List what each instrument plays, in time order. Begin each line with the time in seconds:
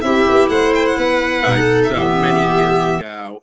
0.00 tuba C4, clarinet E4, viola G4, violin E5
0.29 tuba B3
0.48 tuba A3, viola C5, violin F#5
0.74 violin G5
0.85 violin F#5
0.97 tuba B3, viola B4
1.46 tuba B2, clarinet D#4
1.56 viola A4
1.83 violin E5
1.94 tuba E3, clarinet B3, viola G4